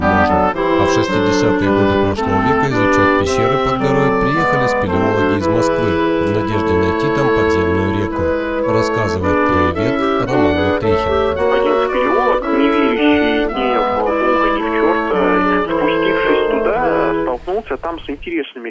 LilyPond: <<
  \new Staff \with { instrumentName = "oboe" } { \time 4/4 \tempo 4 = 111 g'8 a'8 c''2 b'4 | a'4 d''4 e''4 d''4~ | d''4 c''4 b'2 | cis''2. b'4 |
cis''4 d''4 e''4 fis''4 | e''4 fis''8 e''8 d''4 e''4 | fis''4 e''4 d''4 cis''4 | d''4 c''2 b'4 | }
  \new Staff \with { instrumentName = "horn" } { \time 4/4 d'4 g'4 a'4 g'4 | a'4 g'2 a'4 | b'4 e'8 fis'8 gis'2 | a'2. b'4~ |
b'8 a'8 gis'8 fis'8 e'4 a'8 b'8 | cis''2 b'4 a'4~ | a'4 b'2 a'4~ | a'8 gis'8 a'2 gis'4 | }
  \new Staff \with { instrumentName = "clarinet" } { \time 4/4 b4 e'4 d'2 | c'4 d'4 c'2 | b4 c'8 d'8 e'2~ | e'1~ |
e'4 d'4 a'8 g'8 fis'8 gis'8 | a'8 g'8 fis'2 e'4 | d'4 b4 e'2 | d'4 e'4 fis'8 a8 e'4 | }
  \new Staff \with { instrumentName = "bassoon" } { \time 4/4 g8 fis8 e4 fis4 g4 | a4 b4 c'4 fis4 | gis4 a4 e2 | a2. gis4 |
a4 b4 cis'4 d'4 | a4 ais4 b4 cis'4 | d'4 gis2 a4 | fis4 e4 dis4 e4 | }
>>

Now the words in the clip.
можно– а в 60-е годы прошлого века изучать пещеры под горой приехали спелеологи из Москвы в надежде найти там подземную реку рассказывает краевед Роман Нутрихин. Один спелеолог, не верящий ни в Бога, ни в черта, спустившись туда, столкнулся там с интересными